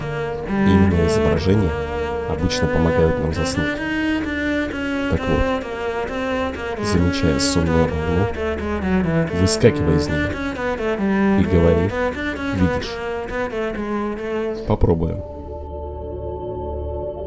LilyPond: \new Staff \with { instrumentName = "cello" } { \time 4/4 \tempo 4 = 131 ais4 g4 a4 ais4~ | ais4~ ais16 b2 c'8 d'16~ | d'16 dis'4 d'4 cis'4 c'8.~ | c'16 ais4 c'4 ais8 gis8 cis'8.~ |
cis'8. b8 ais4 a8 gis8 fis8 e16~ | e16 a8. d4 d'8 cis'8 b8 a8 | g4 a4 b8 d'8 cis'8 b8 | ais4 b8 a8 gis4 a4 | }